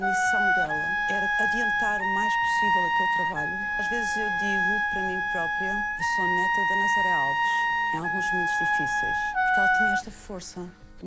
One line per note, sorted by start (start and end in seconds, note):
0.00 0.67 F#5
0.67 2.00 G#5
2.00 3.33 A#5
3.34 5.99 G#5
5.99 7.99 A#5
8.02 9.34 G#5
9.34 10.01 F#5